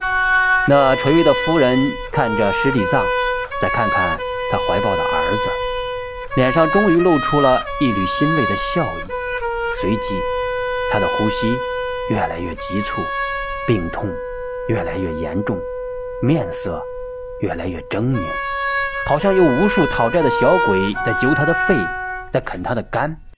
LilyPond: \new Staff \with { instrumentName = "oboe" } { \time 4/4 \tempo 4 = 86 fis'4 b'2 ais'4 | b'4 cis''4 b'2~ | b'4 cis''4 dis''4 cis''4~ | cis''4 b'8 ais'8 b'2~ |
b'2 cis''2 | b'1~ | b'2 cis''4. b'8~ | b'4 ais'4 fis'2 | }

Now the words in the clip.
那垂危的夫人看着尸体葬，再看看他怀抱的儿子，脸上终于露出了一缕欣慰的笑意。随即，他的呼吸越来越急促，病痛越来越严重，面色越来越狰狞。好像有无数讨债的小鬼在揪他的肺，在啃他的肝，